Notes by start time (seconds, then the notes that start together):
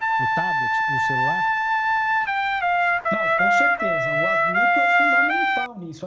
0.00 A5
2.26 G5
2.61 F5
3.04 E5
3.38 F5
3.78 E5
4.54 F5
5.29 G5